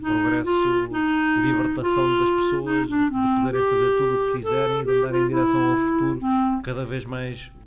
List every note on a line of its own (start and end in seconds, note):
0.00 0.43 D#4
0.43 0.87 F4
0.90 1.78 D#4
1.80 2.62 F4
2.62 2.85 D#4
2.88 3.09 D4
3.09 3.51 C4
3.51 4.39 G4
4.42 4.84 A4
4.84 5.07 G4
5.09 5.30 F4
5.30 6.17 E4
6.17 6.62 C4